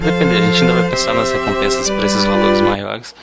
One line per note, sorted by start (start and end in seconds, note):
0.00 0.92 F3
0.00 0.92 A4
0.00 1.87 C5
0.00 0.91 F5
0.91 1.84 C4
0.91 2.30 G4
0.91 1.83 E5
1.84 2.75 G3
1.84 2.75 B4
1.84 2.75 D5
2.32 2.75 F4